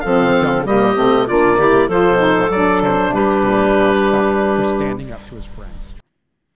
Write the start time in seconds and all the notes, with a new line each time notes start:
0.00 F3 C4 A4 F5
0.65 G3 A#3 G4 D#5
0.95 A3 C4
1.26 A#3 D4 F4 D5
1.58 E4 G4
1.87 F3 F4 A4 C5
2.17 D#4
2.50 F#3 D4 D5
2.83 C5
3.13 G3 G4 B4